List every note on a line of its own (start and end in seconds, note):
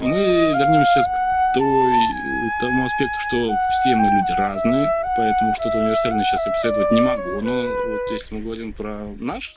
0.00 0.53 D#5
0.53 1.04 F5
1.04 1.57 F#5
1.59 2.11 A5
2.11 3.44 G#5
3.46 3.98 F#5
3.98 4.22 G5
4.22 4.48 F#5
4.53 5.03 E5
5.03 5.56 F#5
5.58 6.10 E5
6.10 6.36 F#5
6.36 6.63 E5
6.63 7.15 D5
7.15 7.42 C#5
7.44 8.23 B4